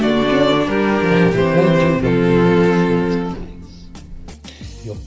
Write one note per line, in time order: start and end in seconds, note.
0.00 0.67 D3
0.00 1.32 D4
0.00 0.66 F#4
0.00 0.67 D5
0.67 1.00 G3
0.67 2.00 G4
0.67 1.33 A#4
1.01 1.33 F3
1.33 1.99 E3
1.33 3.34 C4
1.33 2.02 C5
2.00 3.33 F3
2.00 3.32 F4
2.00 3.34 A4